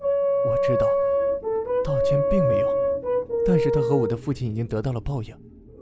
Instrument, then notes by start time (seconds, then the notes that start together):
horn
0.00 C#5
1.42 A4
1.65 B4
1.85 C#5
3.02 B4
3.29 A#4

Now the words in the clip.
我知道，道歉并没有，但是他和我的父亲已经得到了报应，